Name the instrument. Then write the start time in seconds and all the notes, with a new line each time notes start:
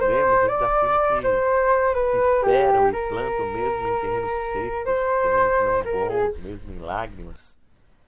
flute
0.00 C5
0.48 D5
1.23 C5
1.94 B4
2.42 G4
2.92 A#4
4.85 C5
5.84 A#4
6.09 G#4